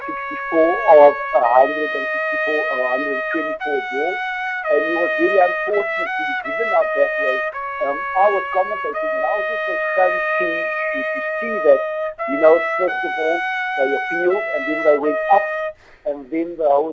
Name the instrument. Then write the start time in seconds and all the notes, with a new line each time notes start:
trumpet
0.00 C#5
1.43 D#5
3.60 F#5
4.63 D#5
5.72 E5
6.06 F#5
6.44 E5
6.80 D#5
7.53 C#5
8.93 D#5
12.18 E5
12.87 F#5
14.29 E5
15.03 D#5